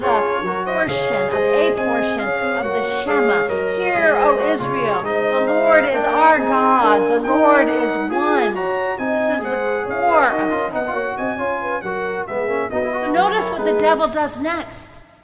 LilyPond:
<<
  \new Staff \with { instrumentName = "trumpet" } { \time 4/4 \tempo 4 = 137 cis''4. dis''8 f''4 dis''4 | gis''4 f''4 fis''4 f''4 | dis''2~ dis''8 cis''4 dis''8~ | dis''8 f''4 g''4 gis''4.~ |
gis''8 g''4 fis''4 gis''4 ais''8~ | ais''8 gis''4 fis''4 f''4 dis''8~ | dis''8 fis''4 gis''4. fis''4 | e''4 dis''4 cis''4 b'4 | }
  \new Staff \with { instrumentName = "horn" } { \time 4/4 gis'4 ais'8 c''8 cis''4 c''4 | dis''4 cis''2.~ | cis''4. c''4 gis'4 c''8~ | c''4. ais'4 gis'4 ais'8~ |
ais'2~ ais'8 gis'4 cis''8~ | cis''8 dis''4 c''4 cis''8 b'8 ais'8~ | ais'8 dis''8 cis''8 dis''8 cis''8 b'8 ais'4 | gis'4 fis'8 b'4 ais'8 gis'4 | }
  \new Staff \with { instrumentName = "trombone" } { \time 4/4 f'4 fis'4 gis'2~ | gis'2 fis'4 gis'4 | ais'4 gis'4 fis'8 f'4 dis'8~ | dis'4. d'4 dis'4 ais8~ |
ais8 dis'2 gis'4 fis'8~ | fis'8 dis'4 gis'2 fis'8 | f'8 dis'16 f'16 fis'4 f'4 fis'4 | b8 cis'8 dis'16 e'16 fis'4 e'8 dis'4 | }
  \new Staff \with { instrumentName = "tuba" } { \time 4/4 cis'4 fis4 cis4 gis4 | c'4 cis'8 c'8 ais4 gis4 | fis4 gis4. cis4 gis8~ | gis4. ais4 c'4 d'8~ |
d'8 dis'2 f'4 fis'8~ | fis'8 c'4 gis4 cis'4 dis'8 | cis'8 b8 ais8 c'8 cis'4 fis4 | gis8 ais8 b4 fis4 gis4 | }
>>